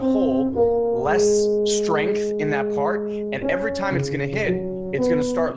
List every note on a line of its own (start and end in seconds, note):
0.00 0.52 C4
0.55 1.05 A#3
1.05 3.40 G#3
3.42 3.91 C#4
3.91 4.43 C#3
4.46 4.97 F#3
4.97 5.49 B3